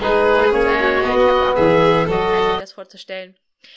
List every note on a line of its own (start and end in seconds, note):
0.00 0.52 G#3
0.00 0.49 D#4
0.00 0.78 G#4
0.00 0.53 B4
0.49 1.03 A#3
0.49 1.02 C#4
0.49 1.03 C#5
0.79 1.56 F#4
1.03 1.56 B3
1.03 2.09 B3
1.03 1.55 D#5
1.55 2.08 E3
1.55 2.06 G#4
1.55 2.07 E5
2.06 2.60 F#3
2.06 2.61 F#4
2.06 2.58 A4
2.06 2.61 D#5